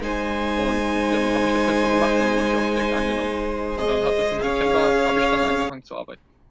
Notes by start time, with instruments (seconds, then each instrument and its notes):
0.00 cello G#3, viola D#4, violin C5 G#5
3.77 viola G#4, violin D#5
4.41 cello C#4, violin C#5 F5